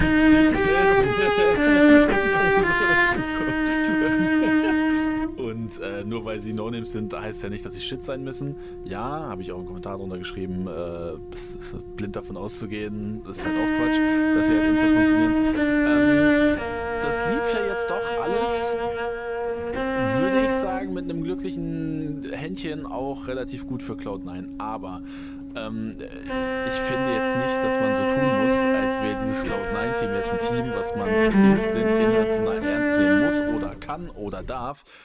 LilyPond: \new Staff \with { instrumentName = "cello" } { \time 4/4 \tempo 4 = 57 dis'8 g'8 gis'8 d'8 g'8 f'8 dis'4~ | dis'4 f'2.~ | f'1~ | f'8. dis'2 d'4 ais16~ |
ais2~ ais8. c'4 cis'16~ | cis'1~ | cis'4 c'2. | ais4. a16 g16 a4 d'4 | }